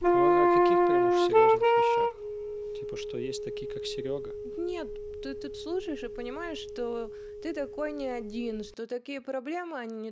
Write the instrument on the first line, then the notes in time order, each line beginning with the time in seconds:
saxophone
0.01 F4
1.31 A4
1.60 A#4
2.12 G#4